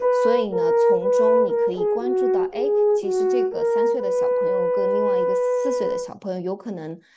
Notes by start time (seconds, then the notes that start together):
0.00 B4
0.51 A#4
1.01 B4
1.48 A#4
1.76 G#4
2.00 F#4
2.53 G#4
3.01 F#4
3.51 A#4
3.98 B4